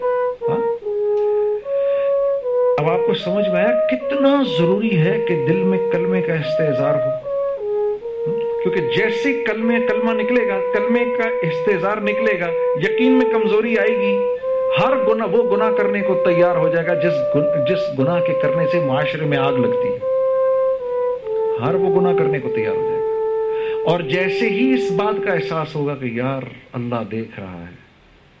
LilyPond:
\new Staff \with { instrumentName = "horn" } { \time 4/4 \tempo 4 = 75 b'8 ais'8 gis'4 cis''4 b'8 ais'8 | dis''4 cis''8 b'8 ais'2 | dis''4 cis''8 gis'8 ais'2 | b'2. c''8 b'8 |
a'4 b'4 c''4 b'4 | c''4 d''4. c''4. | b'4 c''4 b'8 a'8 g'4 | a'2 g'2 | }